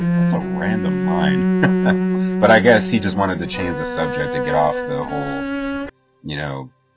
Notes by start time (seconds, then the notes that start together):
0.00 F3
0.39 F#3
3.52 B3
5.08 C#4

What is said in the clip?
that's a random line. but I guess he just wanted to change the subject to get off the whole, you know,